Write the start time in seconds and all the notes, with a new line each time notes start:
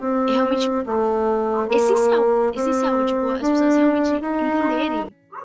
0.00 C4
0.86 A3
1.68 A#3
2.55 C4
3.40 D4
4.21 D#4